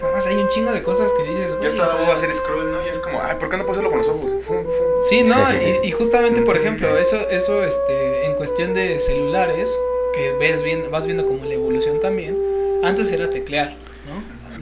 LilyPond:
\new Staff \with { instrumentName = "horn" } { \time 4/4 \tempo 4 = 142 c''2 b'4 c''4~ | c''1~ | c''8 b'8 a'4 g'8 a'8 b'4~ | b'4 c''4 ais'2 |
c''4 cis''2. | b'8 ais'8 b'2.~ | b'2 g'4 a'4~ | a'4 g'2. | }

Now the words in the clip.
nada más hay un chingo de cosas que dices, Ya está, o sea, voy a hacer scroll, ¿no? Y es como, ay, ¿por qué no puedo hacerlo con los ojos? Fum, fum. Sí, no, y, y justamente, por ejemplo, eso, eso, este, en cuestión de celulares, que ves bien, vas viendo como la evolución también, antes era teclear, ¿no?